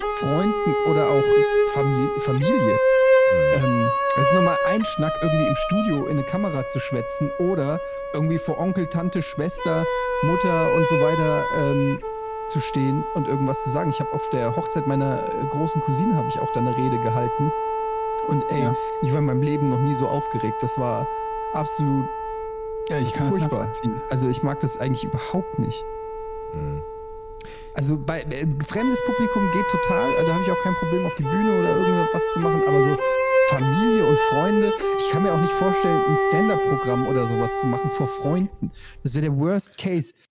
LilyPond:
\new Staff \with { instrumentName = "violin" } { \time 4/4 \tempo 4 = 50 gis'2 c''4 cis''4 | dis''4 cis''2. | b'2 a'2~ | a'1~ |
a'1~ | a'1 | b'2 a'4 g'8 c''8 | a'4 g'2. | }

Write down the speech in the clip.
Freunden oder auch Familie. Familie. Mhm. Ähm, es ist nochmal ein Schnack, irgendwie im Studio in eine Kamera zu schwätzen oder irgendwie vor Onkel, Tante, Schwester, Mutter und so weiter ähm, zu stehen und irgendwas zu sagen. Ich habe auf der Hochzeit meiner äh, großen Cousine habe ich auch da eine Rede gehalten. Und ey, Ja. ich war in meinem Leben noch nie so aufgeregt. Das war absolut, Ja, ich kann furchtbar. also ich mag das eigentlich überhaupt nicht. Mhm. Also bei äh, fremdes Publikum geht total, also da habe ich auch kein Problem auf die Bühne oder irgendwas zu machen, aber so Familie und Freunde, ich kann mir auch nicht vorstellen, ein Stand-up-Programm oder sowas zu machen vor Freunden. Das wäre der Worst Case.